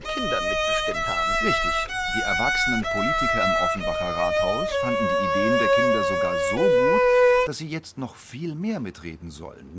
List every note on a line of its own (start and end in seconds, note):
0.04 0.94 D#5
0.94 1.87 E5
1.88 2.82 F#5
2.83 3.77 E5
3.80 4.71 D#5
4.71 6.56 C#5
6.56 7.47 B4